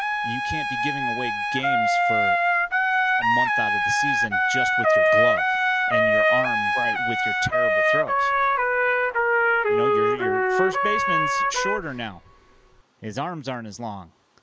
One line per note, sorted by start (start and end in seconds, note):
0.00 1.61 G#5
1.62 2.69 F5
2.70 3.22 F#5
3.22 3.47 A#5
3.47 4.27 G#5
4.30 4.83 F#5
4.83 5.37 D#5
5.37 5.91 F#5
5.91 6.44 D#5
6.44 6.95 G#5
6.95 7.49 F#5
7.51 8.04 D#5
8.07 8.57 C#5
8.57 9.10 B4
9.14 9.64 A#4
9.64 10.18 G#4
10.20 10.72 F#4
10.72 11.53 C#5
11.54 11.81 B4